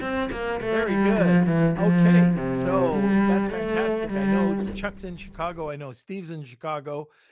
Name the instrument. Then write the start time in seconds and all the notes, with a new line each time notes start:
cello
0.00 C4
0.31 A#3
0.61 A3
0.87 G3
1.18 F3
1.46 E3
1.78 F3
2.36 C3
2.91 G3
3.50 A3
4.08 G3